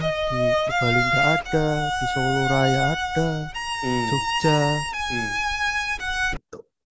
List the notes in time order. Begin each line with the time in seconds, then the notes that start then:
0.00 D#5
0.70 F5
1.45 F#5
3.54 A#5
4.93 G#5
5.99 F#5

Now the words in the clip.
di Purbalingga ada di Solo Raya ada Hmm. Jogja Hmm. Gitu